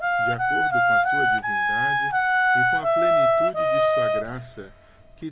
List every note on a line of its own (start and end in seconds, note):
0.00 0.35 F5
0.37 0.71 F#5
0.71 1.04 F5
1.04 1.39 F#5
1.42 2.11 G#5
2.11 2.81 F#5
2.82 3.51 E5
3.53 4.23 D#5